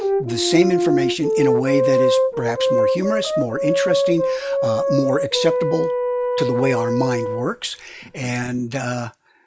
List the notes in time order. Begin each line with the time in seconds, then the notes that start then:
0.00 G4
0.25 F4
1.20 A4
1.63 C5
2.32 A#4
2.54 C5
3.01 C#5
3.24 D#5
3.49 C#5
4.16 C5
4.39 C#5
5.31 B4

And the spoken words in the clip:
the same information in a way that is perhaps more humorous, more interesting, uh, more acceptable to the way our mind works, and uh,